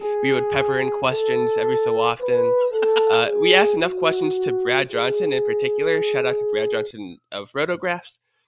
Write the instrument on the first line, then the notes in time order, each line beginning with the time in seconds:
horn
0.00 G#4
1.08 A4
2.19 B4
2.71 A4
3.25 G#4
3.80 F#4
4.90 G#4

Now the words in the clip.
we would pepper in questions every so often. Uh, we asked enough questions to Brad Johnson in particular. Shout out to Brad Johnson of Rotographs.